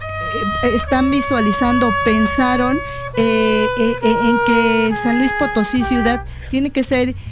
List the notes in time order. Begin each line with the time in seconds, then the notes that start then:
0.00 D#5
0.86 C#5
3.13 B4
4.01 A#4
4.89 G#4
5.79 G4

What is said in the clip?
eh, están visualizando, pensaron eh, eh, en que San Luis Potosí ciudad tiene que ser